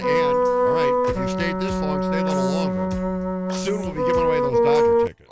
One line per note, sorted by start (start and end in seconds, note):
0.00 1.13 B3
1.14 3.95 F#3
3.95 4.51 B3
4.51 5.07 A#3